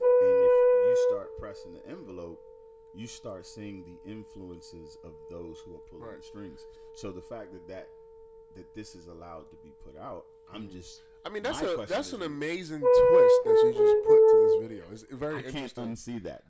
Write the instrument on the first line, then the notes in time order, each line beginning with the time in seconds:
horn
0.00 B4
1.22 A4
12.81 B4
13.45 A4
13.75 G#4
14.05 A4